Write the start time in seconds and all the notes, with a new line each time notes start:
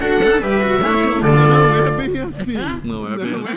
0.00 D4 F#4 A4 F#5
0.23 A4
0.40 G3 G4 B4 E5
0.61 F#4
0.82 A3 E4 C#5
1.21 D3 F4 A4 D5